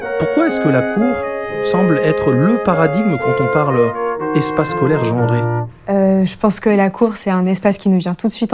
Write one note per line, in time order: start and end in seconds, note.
0.00 0.47 A#3
0.00 0.45 A#4
0.00 0.48 C#5
0.00 0.99 F#5
0.45 0.97 C4
0.45 3.16 G#4
0.45 0.97 D#5
0.97 1.47 C#4
0.97 1.46 C#5
0.97 1.22 F5
1.22 2.70 D#5
1.49 2.69 G#3
1.49 2.69 C5
2.69 3.18 C#4
2.69 3.18 C#5
2.69 3.68 F5
3.19 3.68 A3
3.19 4.19 F4
3.19 3.68 C5
3.68 4.17 A#3
3.68 4.66 A#4
3.68 3.93 D#5
3.94 4.19 C#5
4.17 4.66 D#3
4.17 4.66 F#4
4.17 5.16 C5
4.66 5.17 F3
4.66 4.91 F4
4.66 5.16 A4
4.93 5.17 D#4
5.16 5.66 A#2
5.16 5.68 D4
5.16 5.66 F4
5.16 5.65 A#4